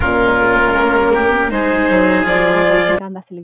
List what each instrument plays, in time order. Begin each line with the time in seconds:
0.00 bassoon A#2, cello C#4, oboe F4, violin A#4
0.76 bassoon A#3
1.13 oboe G4
1.49 bassoon G#3, cello D#4, oboe G#4, violin C5
1.90 bassoon F#3
2.23 bassoon F3, cello F4, violin D5